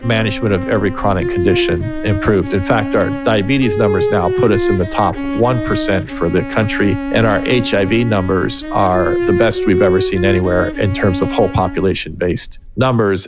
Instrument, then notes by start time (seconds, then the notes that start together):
viola
0.00 C4
1.20 F4
1.80 D#4
2.41 C#4
3.61 G#4
4.21 F#4
4.49 F4
4.81 D#4
5.14 C#4
5.42 D#4
6.08 C#4
8.61 D#4
8.92 F4
9.51 F#4
10.14 F4
10.43 D#4
10.73 C#4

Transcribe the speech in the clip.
management of every chronic condition improved. In fact, our diabetes numbers now put us in the top 1% for the country, and our HIV numbers are the best we've ever seen anywhere in terms of whole population based numbers